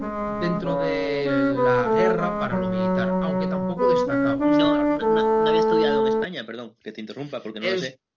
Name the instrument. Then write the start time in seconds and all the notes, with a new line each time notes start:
bassoon
0.00 G#3
0.62 C#3
1.24 C#4
1.54 B3
1.84 A3
2.17 G#3
2.51 F#3
3.76 B3
4.06 C#4
4.38 D4
4.99 A3